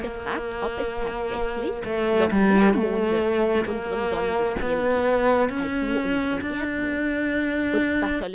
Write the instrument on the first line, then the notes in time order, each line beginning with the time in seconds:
cello
0.00 A#3
1.84 A3
2.31 G3
2.74 A3
3.65 A#3
4.61 B3
5.49 C#4
6.40 D4